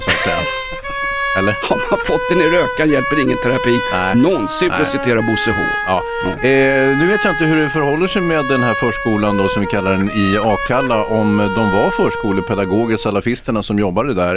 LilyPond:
\new Staff \with { instrumentName = "oboe" } { \time 4/4 \tempo 4 = 146 c''2 cis''2 | b'8 ais'8 b'2 cis''4 | b'2~ b'8 dis'4 cis'8~ | cis'8 gis'2 ais'4 gis'8~ |
gis'2.~ gis'8 cis''8~ | cis''2~ cis''8 b'4 ais'8~ | ais'8 dis''4 cis''8 b'8 ais'4.~ | ais'1 | }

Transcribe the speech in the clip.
så att säga? Eller? Har man fått den i rökan hjälper ingen terapi någonsin för Nej. att citera Bosse H. Ja. Eh, nu vet jag inte hur det förhåller sig med den här förskolan då, som vi kallar den i Akalla, om de var förskolepedagoger, salafisterna som jobbade där,